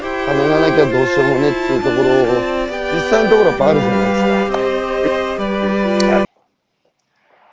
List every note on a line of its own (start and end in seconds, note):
0.00 0.90 E4
0.00 0.90 G4
0.00 1.80 C5
0.00 0.93 G5
0.90 1.35 F4
0.90 2.69 F4
0.90 2.71 A5
1.36 1.81 E4
1.81 2.26 D4
1.81 3.60 D5
2.27 2.68 C4
2.68 3.58 B3
2.68 5.82 G4
2.68 3.61 G5
3.59 4.47 G3
3.59 4.49 B4
3.59 4.50 F5
4.47 5.36 C4
4.47 5.38 C5
4.47 5.38 D#5
5.37 6.25 G3
5.37 6.25 B4
5.37 6.25 D5
5.84 6.25 F4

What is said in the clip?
金がなきゃどうしようもねっつうところ、実際のところやっぱあるじゃないですか。うん、ある。